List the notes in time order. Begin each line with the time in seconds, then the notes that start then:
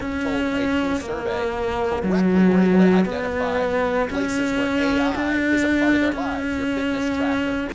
0.00 C#4
1.00 A#3
2.03 F#3
3.05 B3
4.10 C#4
5.15 D4
6.12 C#4